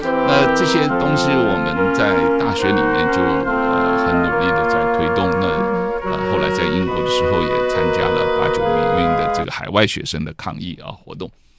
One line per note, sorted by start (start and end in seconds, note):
0.00 0.87 E3
0.00 1.71 C4
0.00 0.86 G4
0.00 0.43 C5
0.43 0.86 A#4
0.87 1.74 F3
0.87 2.59 F4
0.87 1.75 A4
1.71 3.46 A#3
1.71 2.57 C#4
1.71 2.58 A#4
2.58 3.01 D#4
2.58 3.44 F#4
2.58 3.86 C5
3.03 3.45 C#4
3.44 4.30 A3
3.44 4.27 C4
3.44 6.00 F4
3.86 4.08 C#5
4.10 4.26 D#5
4.26 5.98 A#3
4.26 6.01 A#3
4.26 6.83 C#5
6.00 6.86 F#3
6.00 8.60 F#4
6.00 6.86 A#4
6.86 7.72 B3
6.86 9.43 B4
6.86 8.58 D#5
7.72 9.01 A#3
8.58 9.44 G#4
8.58 9.44 F5
9.03 9.44 G#3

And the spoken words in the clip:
那这些东西我们在大学里面就呃很努力的在推动。那呃后来在英国的时候也参加了八九民运的这个海外学生的抗议啊活动。